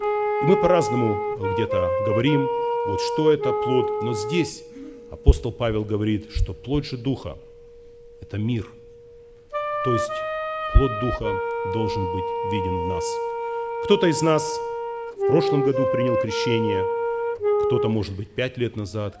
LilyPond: \new Staff \with { instrumentName = "saxophone" } { \time 4/4 \tempo 4 = 107 gis'2~ gis'8 ais'8 c''4 | ais'2 gis'2 | ais'1~ | ais'1~ |
ais'4 d''4 dis''2 | ais'1~ | ais'2. g'4 | c''4 ais'2 gis'4 | }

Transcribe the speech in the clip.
И мы по-разному где-то говорим, вот что это плод. Но здесь апостол Павел говорит, что плод же Духа– это мир. То есть плод Духа должен быть виден в нас. Кто-то из нас в прошлом году принял крещение, кто-то, может быть, 5 лет назад,